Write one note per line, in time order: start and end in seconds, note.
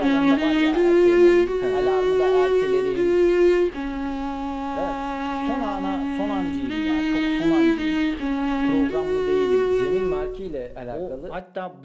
0.00 0.36 C#4
0.36 0.73 D#4
0.74 1.46 F4
1.46 2.95 F#4
2.96 3.70 F4
3.74 6.70 C#4
6.70 7.42 D#4
7.42 7.77 E4
7.77 8.14 D#4
8.20 8.90 C#4
8.90 10.38 F#4